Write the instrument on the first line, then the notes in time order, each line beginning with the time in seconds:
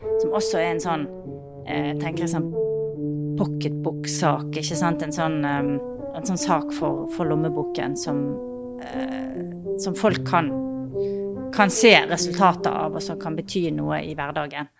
tuba
0.01 A3
0.83 F#3
1.25 C#3
1.69 D3
2.12 E3
2.52 A3
2.94 D3
4.72 D4
5.13 C#4
5.56 B3
5.98 C#4
6.37 D4
6.80 E4
7.24 F4
8.05 B3
8.92 C4
9.34 F3
9.64 G3
10.08 C3
10.47 C4
10.93 G3
11.35 C4
11.55 B3
11.74 A3
11.94 G3
12.18 F3
12.58 G3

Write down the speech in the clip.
Som også er en sånn eh, tenker jeg sånn pocketbook-sak, ikke sant? En sånn, um, en sånn sak for, for lommeboken som, eh, som folk kan kan se resultatet av, og som kan bety noe i hverdagen.